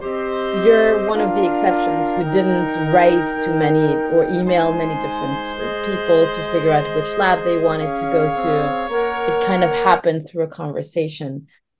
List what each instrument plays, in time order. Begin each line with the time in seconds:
0.00 bassoon C4, clarinet G4, oboe C5, flute D#5
1.12 bassoon D4, clarinet F4, oboe A#4, flute F5
2.21 bassoon D#4, clarinet D#4, flute G5
3.35 bassoon D#3
4.44 bassoon G#3, oboe C5, flute G#5
5.56 clarinet G#4, flute D#5
7.77 bassoon C#4, oboe C#5, flute F5
8.34 bassoon C4
8.88 bassoon A#3, clarinet A#4, flute F#5